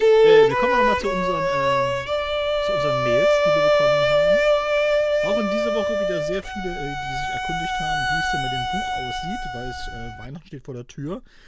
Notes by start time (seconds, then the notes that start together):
0.00 A4
0.50 B4
1.03 C#5
2.06 D5
6.44 F#5